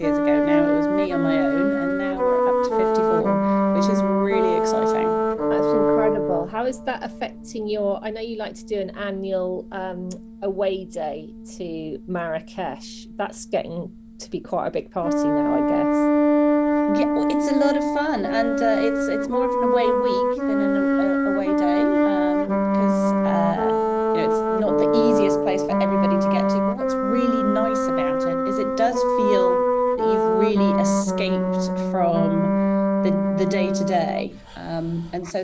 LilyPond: \new Staff \with { instrumentName = "bassoon" } { \time 4/4 \tempo 4 = 56 d'4 cis'4 b8 a8 g4 | a4 d4 a2~ | a1~ | a2 d'2~ |
d'4 cis'4 b4 cis'4 | d'4 g4 a4 d4 | g4 c'2 b4 | a8 g8 fis4 g2 | }